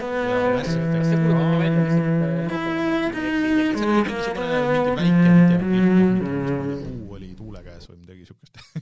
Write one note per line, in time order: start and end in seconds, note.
0.00 0.62 B3
0.66 2.49 E3
2.49 3.11 E4
3.13 3.74 D#4
3.74 4.05 G#3
4.07 4.35 A#3
4.35 4.97 B3
4.97 5.59 F3
5.61 6.20 F#3
6.20 6.82 C#3